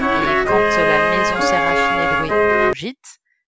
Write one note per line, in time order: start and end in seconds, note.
0.00 0.47 C#4
0.00 0.23 E4
0.00 0.46 C#5
0.00 0.23 F#5
0.24 0.46 F#4
0.24 0.44 E5
0.44 1.38 G#3
0.44 2.50 G#4
0.44 1.37 C5
0.44 1.34 D#5
1.34 2.29 C#4
1.34 2.28 C#5
1.34 2.25 F5
2.27 2.73 G#3
2.27 2.73 C5
2.27 2.73 D#5
2.50 2.73 F#4